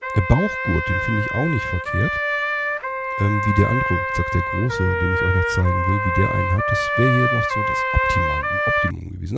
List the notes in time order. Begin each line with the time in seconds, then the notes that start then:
0.02 C5
1.85 D5
2.82 C5
4.69 A#4
5.63 C5
6.57 D5
7.50 C5
8.42 D5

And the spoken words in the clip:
Bauchgurt, den finde ich auch nicht verkehrt ähm, wie der andere Rucksack, der große, den ich euch noch zeigen will, wie der einen hat. Das wäre hier noch so das Optimum, Optimum gewesen.